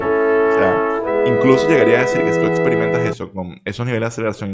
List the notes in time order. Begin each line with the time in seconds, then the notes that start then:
0.00 A3 C#4 E4 A4
1.01 G#3 B3 E5
2.11 E3 G#4